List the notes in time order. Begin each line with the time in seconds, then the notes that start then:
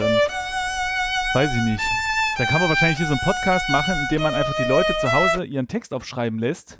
0.00 D5
0.28 F#5
1.78 A5
2.35 G5
2.96 F#5
4.18 D#5
5.05 E5